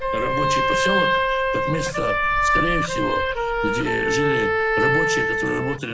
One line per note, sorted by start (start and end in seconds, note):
0.00 1.93 C5
1.93 2.88 D5
2.88 3.35 C5
3.35 3.83 A#4
3.84 5.78 A4